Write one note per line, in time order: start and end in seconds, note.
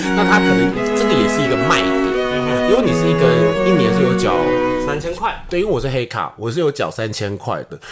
0.00 0.71 F#3
0.00 0.72 C#4
0.00 0.72 A#4
0.00 0.72 F#5
0.72 1.45 G#3
0.72 1.40 B3
0.72 1.44 G#4
0.72 2.14 E5
1.40 2.12 A#3
1.40 2.11 C#4
1.40 2.85 F#4
2.12 3.18 B3
2.12 2.83 B3
2.12 2.84 D#5
2.84 3.55 E3
2.84 3.55 G#4
2.84 4.25 C#5
3.19 3.36 A#3
3.37 3.53 G#3
3.53 4.25 F#3
3.53 4.24 A#3
3.53 4.96 F#4
4.25 4.98 B2
4.25 4.96 D#4
4.25 4.97 B4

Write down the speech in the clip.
那他可能这个也是一个卖点，因为你是一个一年是有缴三千块，对，因为我是黑卡，我是有缴三千块的。